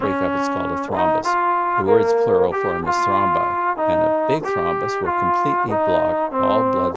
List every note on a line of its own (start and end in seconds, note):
0.00 0.92 C#4
0.95 1.24 D#4
1.24 1.85 F4
1.85 2.49 A#3
2.52 2.83 G4
2.86 3.77 F4
3.77 4.40 D#4
4.44 5.05 G4
5.05 5.68 F4
5.70 6.31 D#4
6.31 6.94 C4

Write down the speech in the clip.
break up, it's called a thrombus. The word's plural form is thrombi, and a big thrombus will completely block all blood